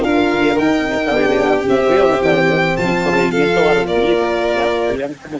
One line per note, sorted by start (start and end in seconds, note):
0.00 0.58 D4
0.00 0.55 F4
0.00 1.13 A#4
0.00 0.58 F5
0.55 1.10 D#4
0.55 1.68 G5
1.10 1.65 B3
1.10 1.66 D4
1.10 2.78 G4
1.66 3.31 C4
1.66 2.21 C4
1.66 2.22 E5
2.21 2.76 E3
2.21 2.76 G5
2.76 3.87 F3
2.76 3.32 F4
2.76 3.31 A5
3.31 4.96 F4
3.31 3.87 A4
3.31 3.86 F5
3.86 4.96 A#3
3.86 4.96 A#4
3.86 4.96 D5